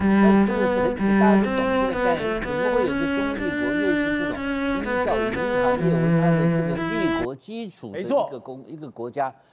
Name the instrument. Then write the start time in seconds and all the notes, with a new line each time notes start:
cello
0.00 G3
0.47 B3
0.99 G3
1.44 C4
1.92 B3
2.18 A3
2.43 B3
2.87 C#4
3.38 D4
4.35 C#4
4.84 B3
5.08 A3
5.34 B3
5.79 E3
6.76 E4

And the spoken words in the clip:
那这个是很简，大家都懂这个概念。怎么会有一个中立国瑞士这种依照银行业为它的这个立国基础的一个公一个国家